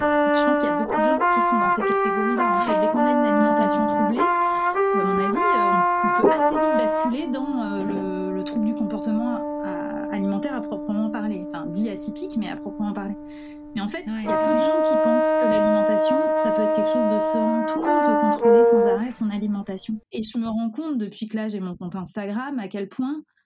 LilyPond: \new Staff \with { instrumentName = "trombone" } { \time 4/4 \tempo 4 = 101 d'4. dis'8 f'4 g'4 | f'8 dis'8 d'2 f'4 | g'4 f'4. dis'16 d'16 dis'4 | d'1~ |
d'1~ | d'1 | dis'1~ | dis'2 d'4 ais4 | }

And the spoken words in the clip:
je pense qu'il y a beaucoup de gens qui sont dans ces catégories-là. En fait, dès qu'on a une alimentation mhm. troublée, à mon avis, euh, on, peut assez vite basculer dans euh, le, trouble du comportement alimentaire à proprement parler. Enfin, dit atypique, mais à proprement parler. Mais en fait, il y a peu de gens qui pensent que l'alimentation, ça peut être quelque chose de serein. Tout le monde veut contrôler sans arrêt son alimentation. Et je me rends compte depuis que là j'ai mon compte Instagram à quel point